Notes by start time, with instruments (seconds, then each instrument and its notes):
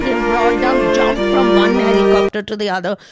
0.00 cello A#3, viola D4, violin F4 A#4
0.58 cello A3, violin C5
1.15 cello G3, viola F4, violin A#4 D5
1.72 viola G4, violin D#5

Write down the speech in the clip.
They've brought down, jumped from one helicopter to the other.